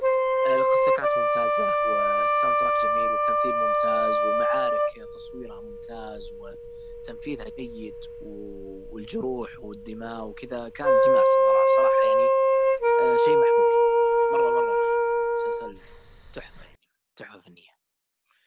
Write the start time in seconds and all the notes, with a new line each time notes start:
0.00 C5
1.01 D5
4.91 A#4
10.82 C5
12.79 A#4